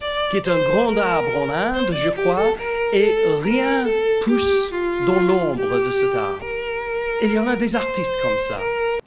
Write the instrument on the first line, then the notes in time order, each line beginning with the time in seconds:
violin
0.00 D5
0.44 C5
0.87 A#4
1.73 C5
1.92 D5
2.16 G4
2.36 A4
2.58 A#4
2.98 A4
3.43 A#4
3.84 A4
4.28 G4
4.71 F4
5.56 G4
6.40 A#4
7.72 C5
8.57 A#4